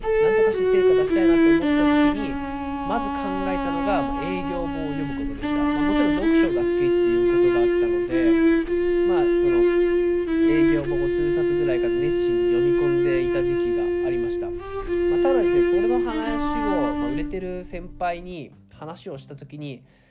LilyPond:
\new Staff \with { instrumentName = "viola" } { \time 4/4 \tempo 4 = 111 a'4 fis'4 e'4 d'4 | cis'1~ | cis'2 d'4. e'8 | f'2. e'4 |
f'2. e'4 | f'1~ | f'2. g'8 f'8~ | f'4.~ f'16 dis'16 d'2 | }